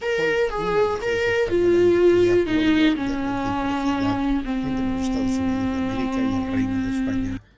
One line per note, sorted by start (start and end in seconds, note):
0.01 0.49 A#4
0.49 0.99 G#4
1.01 1.49 A#4
1.49 2.46 F4
2.46 2.95 D#4
2.96 4.43 C#4
4.44 7.37 C4